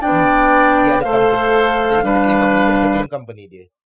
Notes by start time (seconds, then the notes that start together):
0.00 B3 D4 D5 G5
1.00 A3 A4 C5 F5
2.02 G3 D4 B4